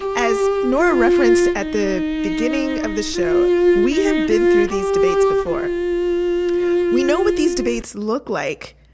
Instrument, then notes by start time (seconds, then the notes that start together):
viola
0.00 G4
0.78 F4
1.57 D#4
3.14 F4
3.91 D#4
4.29 F4
4.69 G4
5.45 F4